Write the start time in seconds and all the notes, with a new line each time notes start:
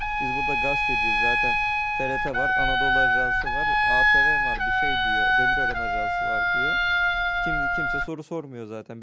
0.00 G#5
2.33 F#5
3.45 G#5
4.59 F#5
5.74 F5